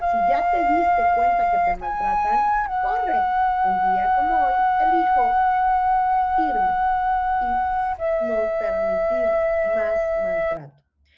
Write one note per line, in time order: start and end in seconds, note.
0.00 1.76 F5
1.80 2.66 G#5
2.66 7.96 F#5
7.97 10.57 E5